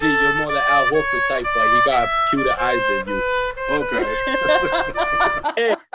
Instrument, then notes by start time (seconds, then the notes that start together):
oboe
0.00 A4
0.48 D5
0.93 C#5
1.43 D5
1.90 E5
2.36 D5
2.57 C5
3.06 B4
3.56 C5
3.79 B4
4.01 C5
4.94 D5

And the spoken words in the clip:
You're more the Al Horford type, but he got cuter eyes than you. Okay. hey,